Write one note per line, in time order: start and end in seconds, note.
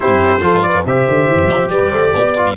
0.00 0.40 C4
0.00 0.40 E4
0.00 0.43 G4
0.00 0.61 C5
0.40 0.82 F3
0.40 0.84 F4
0.40 0.64 A4
0.61 0.86 B4
0.61 0.83 D5
0.85 1.07 C3
0.85 2.36 G4
0.85 1.71 C5
0.85 1.69 E5
1.07 1.27 D3
1.27 1.47 E3
1.47 1.68 F3
1.69 1.91 G3
1.69 1.89 B4
1.69 2.54 D5
1.89 2.13 A3
1.89 2.11 C5
2.14 2.54 B3
2.14 2.54 D5
2.36 2.54 F4